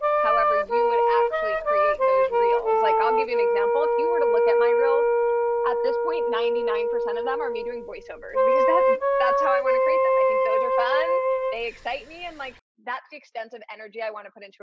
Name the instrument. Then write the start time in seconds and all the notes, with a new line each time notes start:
saxophone
0.00 D5
0.68 A#4
1.30 D#5
1.63 D5
1.98 C5
2.29 A#4
2.62 A4
3.26 A#4
8.33 C5
8.98 C#5
9.63 C5